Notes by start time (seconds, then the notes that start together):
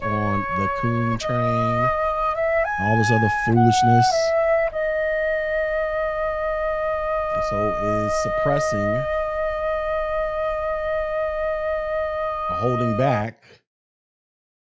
0.01 C#5
1.20 D#5
2.35 E5
2.64 G#5
3.54 F#5
4.11 E5
4.71 D#5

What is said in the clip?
on the coon train and all this other foolishness. And so it is suppressing or holding back